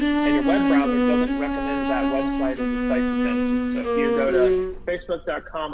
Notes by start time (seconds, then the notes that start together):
0.00 D4
0.42 C#4
0.84 B3
1.26 C#4
2.58 B3
3.84 A#3
4.28 F#3